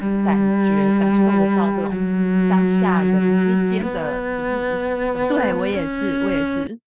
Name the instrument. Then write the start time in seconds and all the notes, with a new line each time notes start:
cello
0.00 G3
1.90 F#3
3.82 B3
5.74 C#4